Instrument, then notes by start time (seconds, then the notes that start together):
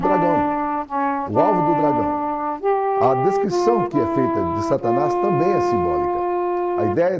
saxophone
0.00 D4
0.86 C#4
1.31 D4
2.60 G4
3.46 F4
3.88 E4
4.78 F4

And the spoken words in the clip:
dragão, o alvo do dragão. A descrição que é feita de Satanás também é simbólica. A ideia